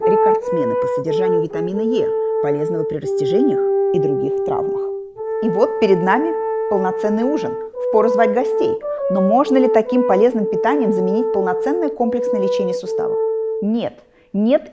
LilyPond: \new Staff \with { instrumentName = "horn" } { \time 4/4 \tempo 4 = 140 a'4 b'4. a'4 gis'8 | a'2. g'4~ | g'1 | a'1~ |
a'2 b'4. a'8~ | a'8 d''8 cis''4 a'4 b'4 | a'1 | b'2 a'2 | }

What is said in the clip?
рекордсмены по содержанию витамина Е, полезного при растяжениях и других травмах. И вот перед нами полноценный ужин. Впору звать гостей. Но можно ли таким полезным питанием заменить полноценное комплексное лечение суставов? Нет. Нет